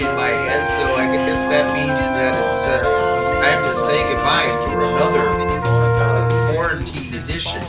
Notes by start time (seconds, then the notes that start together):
0.00 C#4 F4 G#4 F5
0.46 A#4 G5
0.94 C4 C5 G#5
1.86 E4 G5
2.36 A#3
2.80 A3 F4 F5
3.74 A#3 D5
4.23 A#4
4.68 F3 A4 C5
5.61 A#2 A#4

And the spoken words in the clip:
in my head, so I guess that means that it's uh, time to say goodbye for another uh, quarantine edition